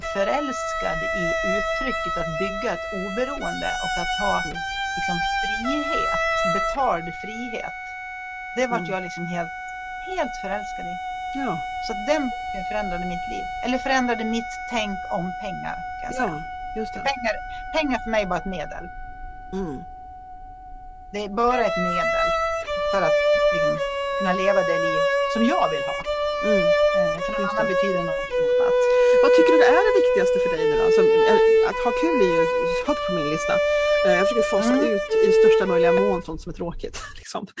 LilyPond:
\new Staff \with { instrumentName = "violin" } { \time 4/4 \tempo 4 = 53 e''2. fis''4 | g''4 e''4 fis''2~ | fis''1~ | fis''1~ |
fis''2. e''4 | d''4 cis''2 d''4 | cis''4 b'2 a'4 | b'4 d''2 a'8 b'8 | }